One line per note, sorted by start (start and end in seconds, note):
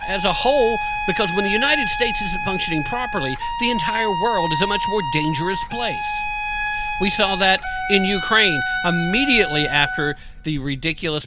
0.00 3.40 G#5
3.40 5.66 A#5
5.70 7.62 G#5
7.62 10.17 F#5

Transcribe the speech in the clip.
as a whole because when the United States isn't functioning properly, the entire world is a much more dangerous place. We saw that in Ukraine immediately after the ridiculous,